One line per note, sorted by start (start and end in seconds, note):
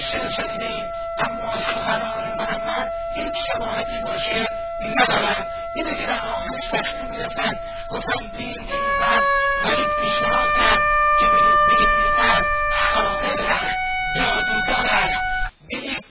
0.00 8.69 E5
8.69 9.66 C#5
9.68 13.55 D5
13.55 15.48 F#5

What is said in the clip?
شعر شنیده ایم اما سخنان محمد هیچ شباهتی با شعر ندارند اینه که در آخرش تصمیم گرفتن گفتن که این فرد ولید پیشنهاد کرد که بگیم این فرد ساحر هست جادوگر هست بگید